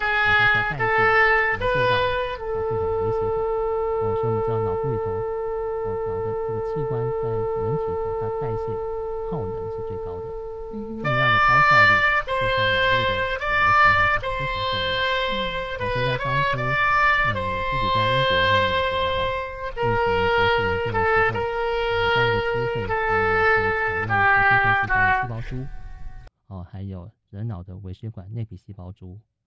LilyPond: \new Staff \with { instrumentName = "oboe" } { \time 4/4 \tempo 4 = 76 gis'4 a'4 b'4 a'4~ | a'1~ | a'1~ | a'2 d''4. c''8~ |
c''4 d''4 c''2 | b'8 cis''8 d''4 c''2~ | c''4 ais'4. a'8 ais'4~ | ais'4 a'4. g'4 fis'8 | }